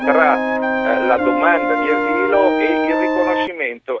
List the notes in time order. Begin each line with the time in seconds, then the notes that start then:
0.00 C4 D#4 C5 G#5
0.61 G5
1.17 D4 F4 F5
1.75 A#4
2.32 D#4 G5
2.89 C5 A5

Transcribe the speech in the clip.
tra la domanda di asilo e il riconoscimento